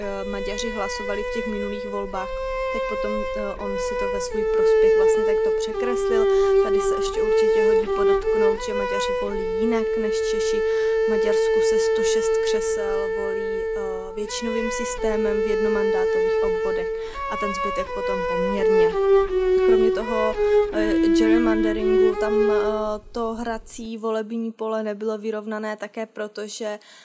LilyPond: \new Staff \with { instrumentName = "viola" } { \time 4/4 \tempo 4 = 84 b'2. c''4~ | c''4 b'4 a'2 | g'2 a'4 g'8 a'8 | b'4 a'2.~ |
a'1 | b'4 a'2. | cis''4 b'4 a'8 g'8 fis'4 | b'8 gis'8 e'4. fis'8 gis'4 | }